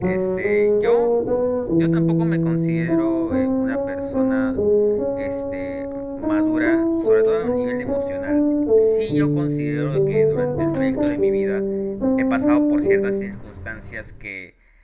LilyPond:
\new Staff \with { instrumentName = "tuba" } { \time 4/4 \tempo 4 = 145 fis4 gis4 ais4 b4 | e2. e'4 | c'4 cis'4 c'4 gis4 | cis'2. dis'4 |
e'4 a4 b4 cis'4 | d'4 a4 d2 | g8 a8 b8 e'8 c'8 d'8 g4~ | g4 c'4 d'4 g4 | }